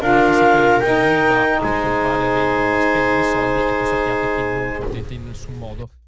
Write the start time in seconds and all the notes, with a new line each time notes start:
0.00 D4 F4 A#4 F5
0.80 D#4 G5
1.62 G#3 C5 G#5